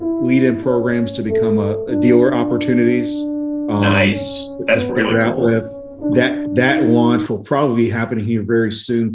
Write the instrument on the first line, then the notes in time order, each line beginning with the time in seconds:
tuba
0.00 E4
0.62 C#4
1.27 A3
1.88 D4
4.11 C#4
4.74 B3
5.35 C#4
6.01 D4
6.63 D#4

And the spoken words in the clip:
lead-in programs to become a, a dealer opportunities. Um, Nice. That's really cool. with. That that launch will probably be happening here very soon.